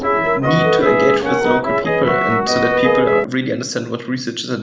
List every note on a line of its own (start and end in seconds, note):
0.00 0.41 C#4
0.00 0.42 E4
0.00 0.22 G#4
0.00 0.42 E5
0.23 0.43 A#4
0.42 0.63 B3
0.42 0.84 F#4
0.42 1.23 B4
0.42 0.80 D#5
0.63 0.82 A3
0.80 1.22 G#3
0.80 1.22 G#4
0.80 1.21 E5
1.22 1.42 A#3
1.22 1.42 C#4
1.22 1.64 A#4
1.22 1.65 F#5
1.43 1.63 B3
1.43 1.63 D#4
1.63 2.03 C#4
1.63 1.83 E4
1.63 1.85 G#4
1.63 1.84 E5
1.84 2.05 G#4
1.84 2.25 B4
1.84 2.03 D#5
2.03 2.45 F#3
2.03 2.83 F#4
2.03 2.44 E5
2.26 2.47 A#4
2.46 2.84 B3
2.46 3.24 B4
2.46 3.05 D#5
2.83 3.04 A#3
2.83 3.23 G#4
3.05 3.24 G#3
3.05 3.24 E5